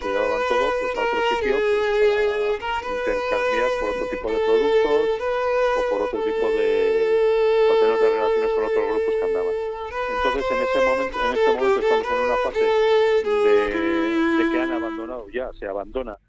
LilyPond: \new Staff \with { instrumentName = "violin" } { \time 4/4 \tempo 4 = 127 b'2 ais'4 gis'4~ | gis'4. ais'8 b'2~ | b'4 a'2 b'4~ | b'4 a'2.~ |
a'1~ | a'4 b'4 c''4. b'8 | a'8 g'8 a'8 b'4 a'4. | gis'4 e'2. | }